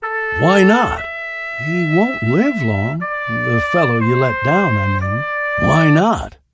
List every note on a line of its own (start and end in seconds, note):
0.02 0.97 A4
0.97 2.97 E5
3.00 4.00 D5
4.00 5.00 C5
5.00 6.00 D5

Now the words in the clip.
Why not? He won't live long. The fellow you let down, I mean. Why not?